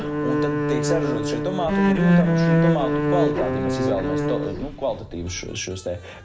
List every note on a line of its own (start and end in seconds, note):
0.00 1.67 D3
1.67 1.95 G3
1.97 2.24 F3
2.24 2.78 E3
2.78 3.35 D3
3.40 3.97 C3
3.98 4.54 D3